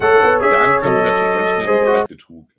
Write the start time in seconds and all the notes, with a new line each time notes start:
0.00 A3 A4 C#5 F#5
0.23 B3
0.40 C#4 G#4 E5
0.81 F#3 A4 D#5
1.65 G#3 G#4 C5
1.85 F#4